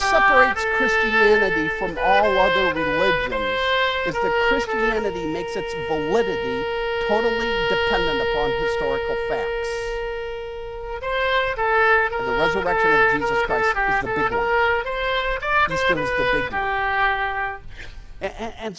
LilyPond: \new Staff \with { instrumentName = "oboe" } { \time 4/4 \tempo 4 = 109 g'4 a'2~ a'8 b'8 | c''4 b'4 c''4. ais'8~ | ais'8 a'8 ais'2.~ | ais'1~ |
ais'1 | c''4 a'4 ais'4 a'4 | ais'8 a'8 g'8 a'8 ais'4 c''4 | d''8 c''8 b'4 g'2 | }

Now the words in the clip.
separates Christianity from all other religions is that Christianity makes its validity totally dependent upon historical facts. And the resurrection of Jesus Christ is the big one. Easter is the big one. And, and, and